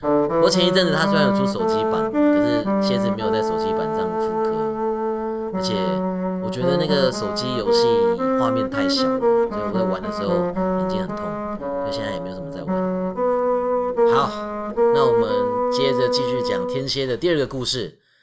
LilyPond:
\new Staff \with { instrumentName = "bassoon" } { \time 4/4 \tempo 4 = 114 d8 e8 fis4 g4 a4 | d'4 g4 a2~ | a2~ a8 fis4.~ | fis8 f8 fis8 gis4 ais4 c'8~ |
c'8 cis'8 c'8 ais8 gis8 fis8 gis8 f8 | fis4 gis4 cis2 | fis4 b4. ais8 gis4 | ais4 b2. | }